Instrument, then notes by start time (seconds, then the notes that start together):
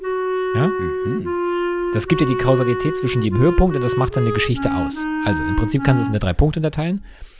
clarinet
0.00 F#4
1.22 F4
2.04 F#4
3.28 F4
3.66 F#4
4.09 G#4
4.51 C#4
4.92 D#4
5.73 C#4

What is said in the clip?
Ja? Mhm. Das gibt dir die Kausalität zwischen jedem Höhepunkt und das macht dann eine Geschichte aus. Also im Prinzip kannst du es unter drei Punkte unterteilen.